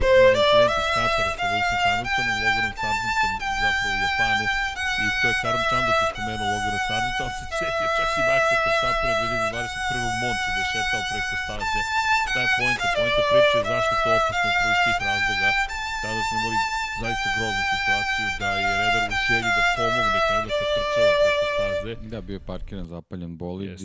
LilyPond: \new Staff \with { instrumentName = "violin" } { \time 4/4 \tempo 4 = 88 c''8 d''8 e''4 f''4 g''4 | a''4 g''2 fis''4 | e''4 fis''2 e''4~ | e''2 fis''2~ |
fis''4 a''4 fis''8 gis''16 f''16 d''4 | e''4 f''4 g''4 a''4~ | a''4 g''2 f''4 | g''8 f''8 e''4 d''2 | }